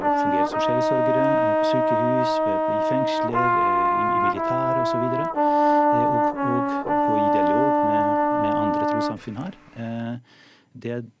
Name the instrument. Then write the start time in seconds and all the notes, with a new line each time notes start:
trombone
0.00 D4
0.52 D#4
3.33 F4
4.35 E4
5.34 D4
6.34 C#4
6.87 D4